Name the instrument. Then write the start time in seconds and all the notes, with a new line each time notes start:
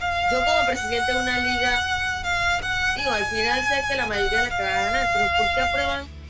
violin
0.00 F5
0.75 F#5
2.23 F5
2.61 F#5
2.98 G#5
4.12 F#5
4.49 F5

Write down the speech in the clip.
Yo como presidente de una liga, digo, al final sé que la mayoría es la que va a ganar, pero ¿por qué aprueban